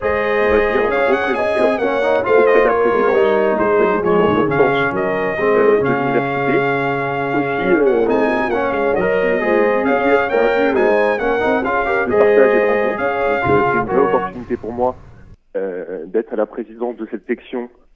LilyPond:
<<
  \new Staff \with { instrumentName = "trumpet" } { \time 4/4 \tempo 4 = 134 dis''2 f''8 fis''8 gis''4 | fis''4 f''8 dis''8 cis''2 | c''4 cis''4 f''4 dis''4~ | dis''4 f''2.~ |
f''4. fis''8 gis''4 fis''8 f''8 | dis''2 f''4 g''4 | gis''4 fis''4 f''4 dis''4~ | dis''4 f''2 cis''4 | }
  \new Staff \with { instrumentName = "horn" } { \time 4/4 c''2 cis''4 dis''4 | cis''4 c''4 ais'2 | gis'2. ais'4 | gis'1~ |
gis'2. cis''4~ | cis''4 c''4 cis''2 | c''4 ais'4 gis'8 ais'8 c''4~ | c''4 cis''4 gis'4 ais'4 | }
  \new Staff \with { instrumentName = "trombone" } { \time 4/4 gis'1 | cis'8 dis'8 f'2 dis'4~ | dis'4 gis4 cis'2 | c'4 cis'2.~ |
cis'2 dis'4 cis'4 | ais'4 gis'2 ais'4 | dis'4 cis'8 dis'8 f'8 g'8 gis'4~ | gis'2 f'4 fis'4 | }
  \new Staff \with { instrumentName = "tuba" } { \time 4/4 gis2 cis'4. c'8 | ais4 a4 ais8 gis8 g4 | gis8 fis8 f8 dis8 cis4 fis4 | gis4 cis2.~ |
cis4 cis'4 c'4 ais8 gis8 | fis4 gis4 cis'4 ais4 | gis4 ais8 c'8 cis'4 gis4~ | gis4 cis'4 cis4 fis4 | }
>>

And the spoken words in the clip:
on va dire, représenter leur compte auprès de la présidence ou auprès des différentes instances de l'université. Aussi, je pense que l'UEJF, c'est un lieu de partage et de rencontre. Donc euh, c'est une vraie opportunité pour moi euh, d'être à la présidence de cette section